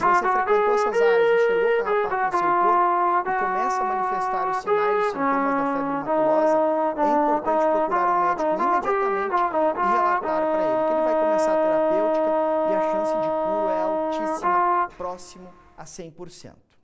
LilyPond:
\new Staff \with { instrumentName = "trombone" } { \time 4/4 \tempo 4 = 129 f'8 fis'8 gis'4 ais'2 | gis'8 fis'8 f'2 fis'4~ | fis'2 gis'4 cis'4~ | cis'4 dis'2 d'4 |
dis'4 f'4 dis'8 f'8 g'4 | f'8 dis'8 f'4 dis'2~ | dis'1~ | dis'2. f'4 | }